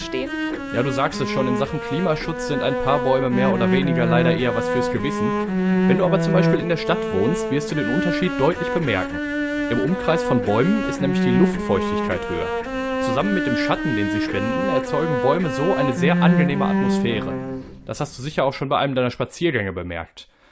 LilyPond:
\new Staff \with { instrumentName = "cello" } { \time 4/4 \tempo 4 = 109 e'8 dis'8 cis'4 gis4 ais4 | b2 g8 fis8 e4 | b4 gis4 fis4 e4 | a2 d'4 cis'8 b8 |
cis'8 d'4. b4 cis'4 | fis4 gis4 ais4 c'4 | d'4 dis'4 c'4 b4 | c'4 f4 g4 c4 | }